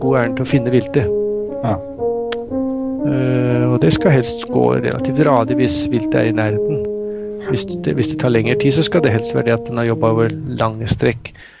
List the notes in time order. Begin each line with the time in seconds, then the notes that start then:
0.00 A#3
0.21 C4
0.48 C#4
0.98 G#3
1.48 C#4
1.98 A#3
2.50 C4
2.98 D4
3.48 D#4
3.98 A#3
4.47 B3
4.97 C4
5.46 D4
5.95 D#4
6.46 G#3
7.44 G3
7.68 F3
7.92 D#3
8.43 G#3
8.91 A#3
9.91 D#3